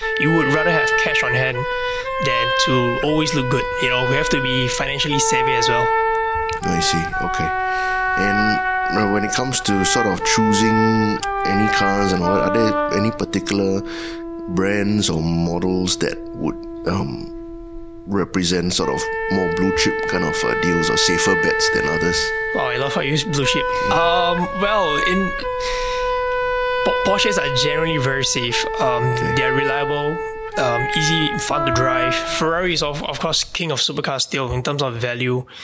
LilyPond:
\new Staff \with { instrumentName = "oboe" } { \time 4/4 \tempo 4 = 59 a'4. b'8 c''4 b'4~ | b'4 a'4. g'8 fis'4~ | fis'4. g'8 a'4 g'4 | d'4 e'2.~ |
e'2~ e'8 a'4.~ | a'2. b'4 | cis''4 b'2. | a'2 gis'4 e'4 | }